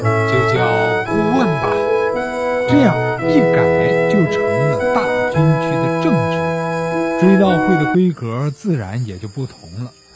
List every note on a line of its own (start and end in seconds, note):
0.00 0.53 A2
0.00 0.53 C#4
0.00 1.06 A4
0.00 0.55 E5
0.53 1.06 F#3
0.53 1.05 D#4
0.53 1.05 F#5
1.05 1.33 E3
1.05 2.64 E4
1.05 1.32 G#4
1.05 2.11 G#5
1.32 1.60 F#3
1.32 1.59 A4
1.60 1.85 G#3
1.60 2.92 B4
1.85 2.12 A3
2.13 2.66 B3
2.13 3.18 F#5
2.67 3.19 B2
2.67 3.20 D#4
2.92 3.19 A4
3.18 4.23 E3
3.18 4.24 B3
3.18 4.25 G#4
3.18 4.77 E5
4.23 4.77 G#3
4.23 5.04 E4
4.23 7.95 B4
4.78 5.33 B3
4.78 5.32 F#5
5.06 5.32 D#4
5.32 6.91 E3
5.32 7.44 E4
5.32 7.46 G#5
6.91 7.44 E4
7.44 7.95 D#4
7.44 7.95 F#4
7.44 7.95 F#5